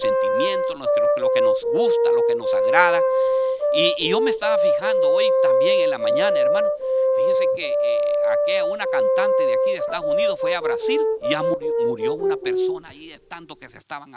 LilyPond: \new Staff \with { instrumentName = "horn" } { \time 4/4 \tempo 4 = 150 c''2 d''4 c''4 | ais'2 c''2~ | c''4 d''4 a'4 d''4 | c''2. d''4~ |
d''4 c''2 d''4~ | d''2 c''2~ | c''8 d''16 e''16 d''4 c''8 ais'8 a'4 | d''8 c''8 ais'4 a'8 g'8 fis'4 | }